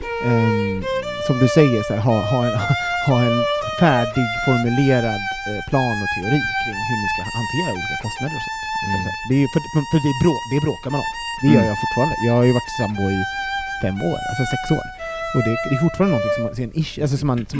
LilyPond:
\new Staff \with { instrumentName = "violin" } { \time 4/4 \tempo 4 = 116 ais'4. c''8 d''2 | dis''4 f''4 d''4 dis''4 | f''4 g''2 gis''4 | g''4 a''4 ais''4 g''8 ais''16 g''16 |
a''2 ais''2~ | ais''4 a''8 ais''8 a''2 | ais''8 a''8 g''2 fis''4~ | fis''4 e''2 d''4 | }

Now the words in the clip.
ehm, som du säger, så här, ha, ha, en, ha en färdigformulerad eh, plan och teori kring hur ni ska hantera olika kostnader och sånt. Mm. Så Det, är, för, för det, brå, det bråkar man om. Det gör Mm. jag fortfarande. Jag har ju varit sambo i fem år, alltså sex år. Och det, det är fortfarande någonting som man, ser en ish, alltså som man, som